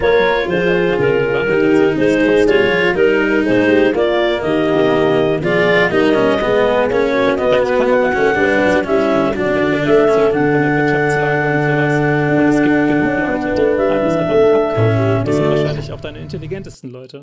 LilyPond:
<<
  \new Staff \with { instrumentName = "clarinet" } { \time 4/4 \tempo 4 = 122 cis''4 c''4 ais'2 | c''4 cis''4 ais'4 c''4 | d''4 dis''2 d''4 | dis''2 cis''4 dis''8 b'8 |
fis''2 e''4 d''4 | e''4 fis''2.~ | fis''1 | e''2. d''4 | }
  \new Staff \with { instrumentName = "horn" } { \time 4/4 ais'4 gis'2 g'4 | gis'2 ais'4 gis'8 g'8 | f'4 g'2 gis'4 | ais'4 gis'4. fis'4.~ |
fis'4 b'4 e'4 fis'4 | a'1~ | a'2. b'4~ | b'4 a'4. g'8 fis'4 | }
  \new Staff \with { instrumentName = "cello" } { \time 4/4 f'2. dis'4~ | dis'4 f'4 dis'2 | ais2. f'4 | dis'8 cis'8 b4 cis'4 b4~ |
b8 cis'8 d'4 cis'4 d'4~ | d'8 cis'8 d'2.~ | d'1~ | d'2 cis'4 a4 | }
  \new Staff \with { instrumentName = "tuba" } { \time 4/4 ais4 f4 cis4 dis4 | gis4 g8 f8 g4 gis4 | ais4 dis2 f4 | g4 gis4 ais4 b4~ |
b8 a8 g8 fis8 g4 fis8 d8 | a4 d2.~ | d4 d'4. cis'8 b8 a8 | g8 e8 a4 a,4 d4 | }
>>